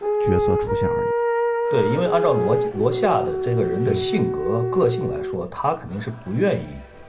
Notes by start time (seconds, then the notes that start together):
0.01 G#4
0.67 A#4
2.03 G#4
2.74 F#4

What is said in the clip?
角色出现而已。对，因为按照罗罗夏的这个人的性格、个性来说，他肯定是不愿意